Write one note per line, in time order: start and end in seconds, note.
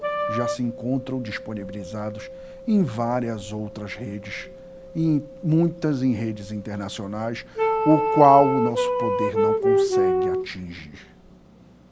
0.00 0.57 D5
0.57 7.55 C5
7.55 8.72 A4
8.74 9.32 B4
9.32 9.59 A4
9.59 9.88 G4
9.88 10.46 F#4